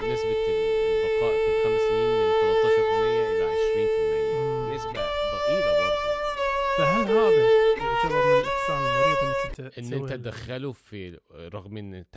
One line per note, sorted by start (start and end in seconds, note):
0.00 4.94 A4
4.95 6.36 D5
6.36 7.06 C#5
7.06 7.76 A4
7.79 8.10 A#4
8.10 8.43 B4
8.43 9.49 C#5